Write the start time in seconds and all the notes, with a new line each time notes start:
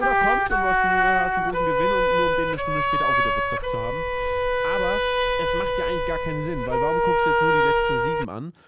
0.00 G4
0.49 F#4
1.53 B4
2.56 C#5
3.62 B4
6.70 A#4